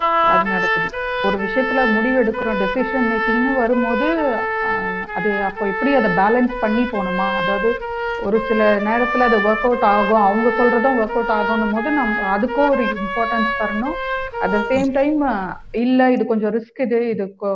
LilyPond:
\new Staff \with { instrumentName = "oboe" } { \time 4/4 \tempo 4 = 130 e'4 a'4 b'4 a'4~ | a'4 b'4 a'2 | b'4 a'2 gis'4 | a'2 b'4 c''4~ |
c''4 ais'4 c''4 d''4~ | d''4 c''4 a'2 | ais'4. gis'4. ais'8 c''8 | cis''2 c''4 ais'4 | }